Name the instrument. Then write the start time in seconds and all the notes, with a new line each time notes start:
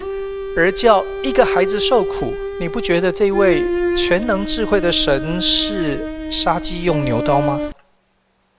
viola
0.00 G4
3.32 F4
4.17 D#4
6.86 D4